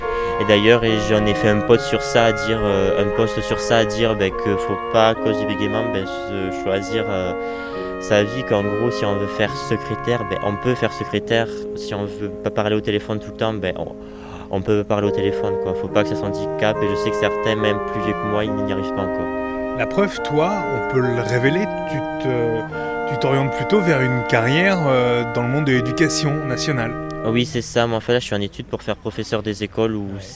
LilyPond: <<
  \new Staff \with { instrumentName = "trumpet" } { \time 4/4 \tempo 4 = 70 cis''4 dis''4 f''4 dis''4~ | dis''4 cis''4 dis''4 f''4~ | f''4 dis''2 cis''4~ | cis''4 dis''2.~ |
dis''2.~ dis''8 c''8~ | c''8 d''4 dis''2 f''8~ | f''8 g''2 f''4.~ | f''2 dis''2 | }
  \new Staff \with { instrumentName = "horn" } { \time 4/4 ais'4 c''4 cis''4 c''4~ | c''4 ais'4 gis'8 fis'8 f'4 | ais'2 gis'2~ | gis'1~ |
gis'4. ais'4 g'4 gis'8~ | gis'4. g'2 ais'8~ | ais'1~ | ais'1 | }
  \new Staff \with { instrumentName = "trombone" } { \time 4/4 f'4 fis'4 gis'2~ | gis'4 f'4 dis'4 cis'4~ | cis'2 c'4 f'4~ | f'4 c'2.~ |
c'4. ais4 dis'4.~ | dis'8 f'4 dis'2 d'8~ | d'8 dis'2 d'4.~ | d'2 g'2 | }
  \new Staff \with { instrumentName = "tuba" } { \time 4/4 ais4 f8 dis8 cis4 gis4~ | gis4 ais4 c'4 cis'4 | ais4 fis4 gis4 cis4~ | cis4 gis2.~ |
gis4. g4 dis4 gis8~ | gis8 g8 f8 c'2 ais8 | gis8 g8 f8 dis4 ais4.~ | ais2 dis2 | }
>>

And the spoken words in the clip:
Et d'ailleurs, j'en ai fait un post sur ça à dire, euh, un post sur ça à dire ben, qu'il ne faut pas, à cause du bégaiement, ben, choisir euh, sa vie. Qu'en gros, si on veut faire secrétaire, ben, on peut faire secrétaire. Si on veut pas parler au téléphone tout le temps, on, peut parler au téléphone. Ne faut pas que ça s'handicape. Et je sais que certains, même plus vieux que moi, ils n'y arrivent pas encore. La preuve, toi, on peut le révéler, tu te, tu t'orientes plutôt vers une carrière euh, dans le monde de l'éducation nationale. Oui, c'est ça. Mais en fait, là, je suis en études pour faire professeur des écoles ou